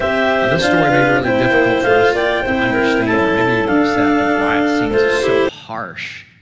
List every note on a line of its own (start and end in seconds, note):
0.00 0.59 C4
0.00 0.60 G4
0.00 0.89 C5
0.00 0.60 E5
0.60 1.22 D4
0.60 1.22 F4
0.60 1.23 F5
0.89 1.19 B4
1.23 1.50 C4
1.23 1.84 E4
1.23 2.14 C5
1.23 1.83 G5
1.50 1.81 A#3
1.83 2.13 A3
1.83 2.46 F4
1.83 2.13 F5
2.13 2.43 A#3
2.13 2.42 D5
2.13 3.06 G5
2.42 3.08 C4
2.42 3.68 E4
2.42 2.73 C5
2.73 3.03 A#4
3.06 3.68 C#4
3.06 5.21 A4
3.06 3.66 A5
3.66 4.90 D4
3.66 4.88 F5
4.90 5.49 A3
4.90 5.23 F4
4.90 5.49 C5
5.21 5.49 E4
5.21 5.49 G4